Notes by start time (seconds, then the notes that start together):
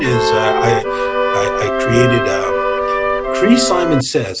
0.00 A3 F#4 A4 C5
0.42 G4
0.81 B3 G4 B4 D5
1.62 C4 C5 E5
2.41 B3 B4 D5
2.82 D5
3.23 C4 C5 E5
3.65 B4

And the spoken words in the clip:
is uh, I, I, I created um, Cree Simon Says